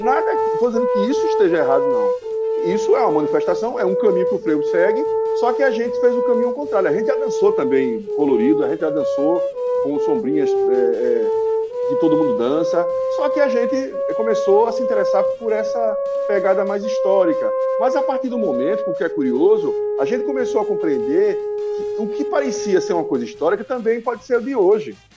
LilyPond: \new Staff \with { instrumentName = "horn" } { \time 4/4 \tempo 4 = 82 a'4 b'8 a'8 b'4 a'4~ | a'4 b'4 a'2 | b'4 a'2 gis'4 | cis''4 b'8 a'8 g'4 a'4 |
b'4 c''2 cis''4 | c''4 cis''2 c''4~ | c''4 cis''4 gis'2~ | gis'1 | }